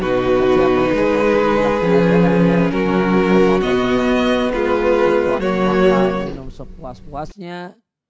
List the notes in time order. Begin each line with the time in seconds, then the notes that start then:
0.00 B2 D#4 F#4 B4
0.92 G#3 G#4
1.80 F3 C#4
2.71 F#3 F#4 A#4
3.62 B3 D#5
4.52 G#3 F4 B4
5.38 F#3 A#3 F#4 C#5